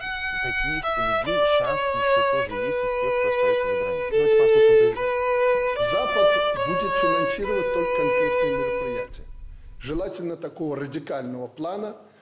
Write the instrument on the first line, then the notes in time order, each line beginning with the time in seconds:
violin
0.00 F#5
0.83 E5
1.26 D5
1.65 C#5
2.50 B4
4.11 A4
4.95 B4
5.76 D5
6.56 C#5
7.43 B4